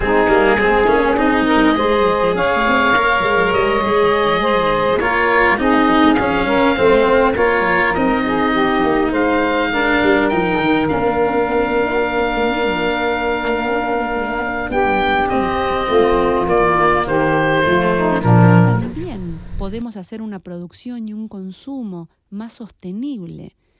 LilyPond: <<
  \new Staff \with { instrumentName = "oboe" } { \time 4/4 \tempo 4 = 102 gis'2 dis''2 | f''2 dis''2~ | dis''8 cis''4 dis''4 f''4.~ | f''8 cis''4 dis''2 f''8~ |
f''4. g''4 f''4.~ | f''1~ | f''4 g''4 dis''2 | d''4 c''2 ais'4 | }
  \new Staff \with { instrumentName = "saxophone" } { \time 4/4 dis'4 gis'4. ais'8 c''4 | cis''2.~ cis''8 c''8~ | c''8 ais'4 gis'4. ais'8 c''8~ | c''8 ais'4. gis'8 g'4 c''8~ |
c''8 ais'2.~ ais'8~ | ais'1~ | ais'4 g'2 f'4~ | f'4 g'4 f'8 dis'8 d'4 | }
  \new Staff \with { instrumentName = "cello" } { \time 4/4 c'8 ais8 c'8 cis'8 dis'4 gis'4~ | gis'4 ais'4. gis'4.~ | gis'8 f'4 dis'4 cis'4 c'8~ | c'8 f'4 dis'2~ dis'8~ |
dis'8 d'4 dis'4 d'4.~ | d'1~ | d'2 c'2 | ais2 a4 f4 | }
  \new Staff \with { instrumentName = "tuba" } { \time 4/4 gis8 g8 gis8 ais8 c'4 gis4 | cis'8 c'8 ais8 gis8 g8 gis4.~ | gis8 ais4 c'4 cis'4 a8~ | a8 ais4 c'4. ais8 gis8~ |
gis4 g8 f8 dis8 ais4.~ | ais1~ | ais4 b4 c'4 a4 | ais4 dis4 f4 ais,4 | }
>>